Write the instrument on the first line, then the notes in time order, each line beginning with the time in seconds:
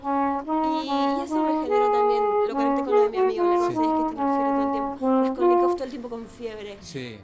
saxophone
0.00 C#4
0.44 D#4
0.84 C#4
1.27 D#4
1.66 G#4
2.48 C#4
2.88 G#4
3.11 F#4
3.33 F4
3.71 D#4
4.13 C#4
4.98 C4
5.37 F4